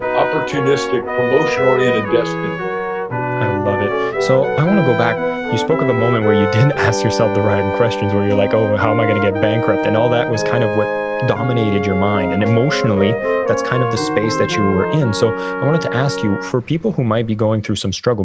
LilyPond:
<<
  \new Staff \with { instrumentName = "trumpet" } { \time 4/4 \tempo 4 = 116 b'4 cis''4 dis''4 e''8 dis''8 | cis''2 b'4 d''4 | e''8 fis''8 g''4 fis''4 e''4 | fis''4 g''2.~ |
g''4 f''4 g''2 | gis''2 f''2~ | f''4 dis''4 cis''4 c''4~ | c''4 ais'2. | }
  \new Staff \with { instrumentName = "horn" } { \time 4/4 fis'2. b'4~ | b'4 ais'4 fis'2 | g'8 a'8 b'4. a'8 g'4 | c''4 b'2. |
c''4 ais'2. | c''2 gis'2 | cis''4. c''4 ais'4 a'16 g'16 | a'4 ais'2. | }
  \new Staff \with { instrumentName = "trombone" } { \time 4/4 dis'4 cis'4 b2 | gis'4 fis'4 d'4. cis'8 | b4 e'4. d'8 e'4 | a'4 d'2. |
dis'4 f'4 dis'2~ | dis'2 cis'4. dis'8 | cis'8 c'8 ais8 c'8 cis'8 f'8 fis'8 c'8 | f'8 dis'8 cis'2. | }
  \new Staff \with { instrumentName = "tuba" } { \time 4/4 b4 ais4 b8 ais8 gis8 fis8 | e4 fis4 b,4 b8 a8 | g8 fis8 e4 b4 c'8 b8 | a4 g2. |
c'4 d'4 dis'4 dis4 | gis2 cis4 cis'8 c'8 | ais8 gis8 g8 a8 ais4 dis4 | f4 fis2. | }
>>